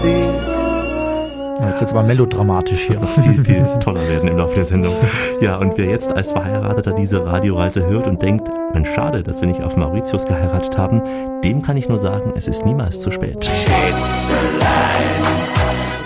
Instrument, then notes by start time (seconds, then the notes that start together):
horn
0.00 C#4
0.43 E4
0.86 D#4
1.28 C#4
2.12 F#4
2.95 E4
3.43 C#4
3.86 B3
4.72 A3
5.14 B3
5.58 A3
5.79 B3
5.99 C4
6.24 D4
6.44 C4
6.62 B3
6.85 A3
7.08 B3
7.26 C4
7.52 D4
7.75 B3
7.93 C4
8.17 D4
8.36 E4
8.79 D4
9.23 C4
11.77 B3
12.41 A3
12.89 F#3
13.31 G#3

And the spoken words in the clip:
dich. Jetzt wird es aber melodramatisch hier. Noch viel, viel toller werden im Laufe der Sendung. Ja, und wer jetzt als Verheirateter diese Radioreise hört und denkt, Mensch, schade, dass wir nicht auf Mauritius geheiratet haben, dem kann ich nur sagen, es ist niemals zu spät.